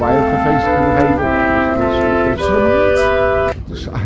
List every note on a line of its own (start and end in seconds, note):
0.00 0.61 A3
0.00 0.62 C4
0.00 1.16 A4
0.00 1.19 F5
0.62 1.21 B3
0.62 1.21 D4
1.16 2.36 C4
1.16 1.76 E4
1.16 1.75 G4
1.16 2.38 E5
1.76 2.35 F4
1.76 2.36 A4
2.36 3.52 B3
2.36 3.52 G4
2.36 3.52 B4
2.36 2.95 D5
2.95 3.52 E5